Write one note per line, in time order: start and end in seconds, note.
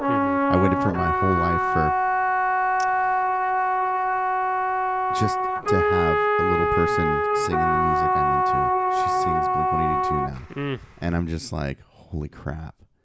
0.00 0.94 C#4
0.94 5.63 F#4
5.65 7.51 G#4
7.51 10.33 F#4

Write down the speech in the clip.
hmm I waited for my whole life for just to have a little person singing the music I'm into. She sings Blink 182 now, Mm. and I'm just like, holy crap.